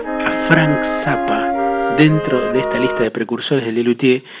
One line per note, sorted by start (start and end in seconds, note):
0.00 1.03 C4
0.00 1.02 D#4
0.00 1.53 G#4
0.00 1.03 D#5
1.03 2.05 C#4
1.03 1.54 F4
1.03 2.04 F5
1.53 2.05 G4
1.53 2.04 A#4
2.04 3.06 G#3
2.04 2.56 G#4
2.04 2.53 C5
2.04 3.06 D#5
2.53 3.06 F#4
2.53 3.04 A#4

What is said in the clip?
a Frank Zappa dentro de esta lista de precursores de Lelutier,